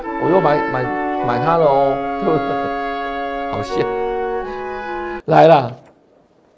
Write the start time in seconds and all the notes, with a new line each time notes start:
0.00 C#4 E4 A4 A5
0.79 D4 F#4 F#5
1.18 B4
1.56 C#4 G#4 C#5 F5
3.65 A#3 F#4 F#5
4.42 G#3 B4 G#5
4.83 F4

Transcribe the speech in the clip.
我又买买买它了哦，对不对？好像，来了，